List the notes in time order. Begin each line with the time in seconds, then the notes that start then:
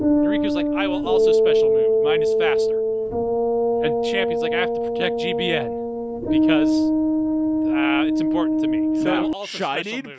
0.00 D4
1.04 A3
3.11 A#3
6.25 D#4